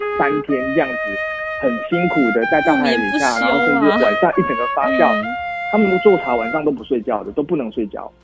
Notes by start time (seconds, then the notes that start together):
0.00 G#4
0.48 D#5
1.91 F5
2.40 G5
2.84 G#5
3.34 F5
3.81 D#5
4.31 C#5
4.80 D#5
5.22 F5